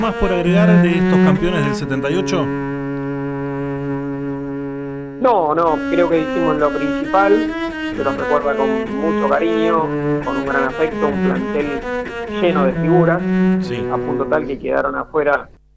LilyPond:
\new Staff \with { instrumentName = "cello" } { \time 4/4 \tempo 4 = 132 ais4 f4 fis4 gis4 | cis1~ | cis1~ | cis8 cis'4 c'4 cis'4 dis'8~ |
dis'8 e'8 dis'8 cis'8 b8 a4 gis8~ | gis8 a4 d4 cis'8 b8 ais8 | gis8 fis8 gis8 ais8 b8 ais8 gis8 fis8 | e4 fis4 b,2 | }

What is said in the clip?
más por agregar de estos campeones del 78? No, no, creo que dijimos lo principal, se los recuerda con mucho cariño, con un gran afecto, un plantel lleno de figuras, Sí. a punto tal que quedaron afuera